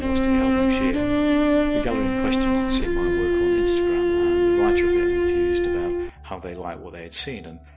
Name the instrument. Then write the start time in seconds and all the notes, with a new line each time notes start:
viola
0.00 C4
0.92 D4
1.89 C4
2.84 F4